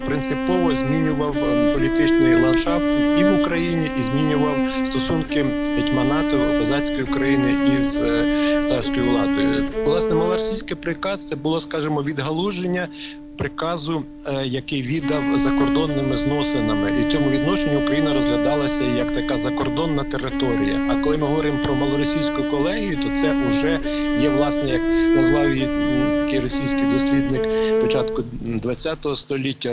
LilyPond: \new Staff \with { instrumentName = "viola" } { \time 4/4 \tempo 4 = 68 c'4. d'8 e'4 d'4 | c'2 d'2 | cis'4 d'4 cis'4 a4 | d'1~ |
d'4 cis'4 d'2~ | d'2. cis'4 | d'2 cis'4 d'4 | e'4 d'4 cis'4 a4 | }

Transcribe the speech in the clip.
принципово змінював ем, політичний ландшафт і в Україні, і змінював стосунки гетьманату козацької України із е, царською владою. Власне, малоросійський приказ це було, скажімо, відгалуження приказу, е, який відав закордонними зносинами, і цьому відношенні Україна розглядалася як така закордонна територія. А коли ми говоримо про малоросійську колегію, то це вже є власне, як назвав її такий російський дослідник початку ХХ століття.